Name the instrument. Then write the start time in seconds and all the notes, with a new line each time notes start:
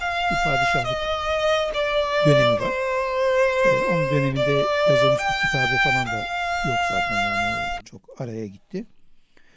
violin
0.00 F5
0.84 D#5
1.74 D5
2.59 C5
4.36 D5
5.18 G5
6.06 F5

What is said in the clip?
bir padişahlık dönemi var. Ee, onun döneminde yazılmış bir kitabe falan da yok zaten yani o çok araya gitti.